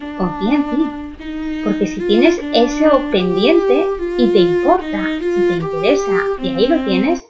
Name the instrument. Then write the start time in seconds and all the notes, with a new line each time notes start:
viola
0.00 D4
1.19 D#4
1.99 F4
2.40 D4
3.18 G4
3.99 F4
4.80 D#4
5.20 F4
5.60 G4
6.38 C4